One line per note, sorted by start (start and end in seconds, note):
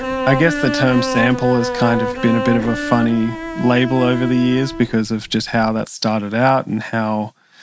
0.00 0.43 C4
0.43 0.87 D4
0.88 1.31 C4
1.31 2.15 B3
2.15 2.59 C4
2.65 3.08 D4
3.08 4.84 E4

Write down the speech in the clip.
I guess the term sample has kind of been a bit of a funny label over the years because of just how that started out and how